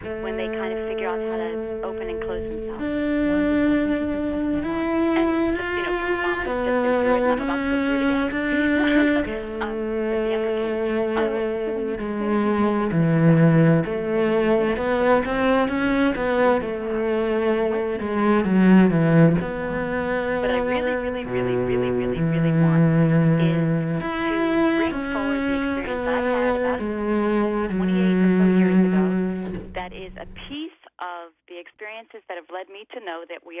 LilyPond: \new Staff \with { instrumentName = "cello" } { \time 4/4 \tempo 4 = 65 a2. d'4~ | d'4 e'4 f'4 b4 | cis'4 d'4 a2~ | a4 gis4 e4 a4 |
b8 c'8 cis'8 b8 a4. gis8 | fis8 e8 b2 b,4 | e2 e'4 cis'4 | b4 gis4 fis2 | }